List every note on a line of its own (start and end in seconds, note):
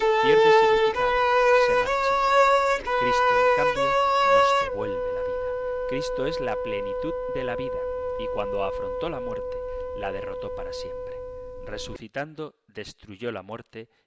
0.00 0.93 A4
0.94 1.85 B4
1.85 2.79 C#5
2.85 3.75 B4
3.75 4.68 C#5
4.68 11.94 B4